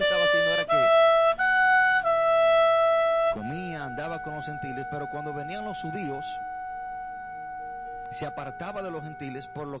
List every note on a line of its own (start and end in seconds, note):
0.00 0.67 D5
0.67 1.35 E5
1.37 2.03 F#5
2.03 3.35 E5
3.35 9.75 F#5